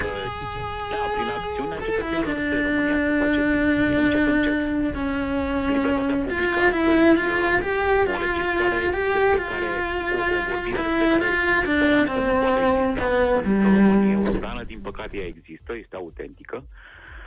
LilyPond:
\new Staff \with { instrumentName = "cello" } { \time 4/4 \tempo 4 = 134 gis'1 | a'8 e'8 d'2.~ | d'2. cis'4~ | cis'2 f'4 e'4 |
f'4 g'4 f'2 | g'4 f'2. | e'4 f'4 d'4 c'4~ | c'4 b4 g2 | }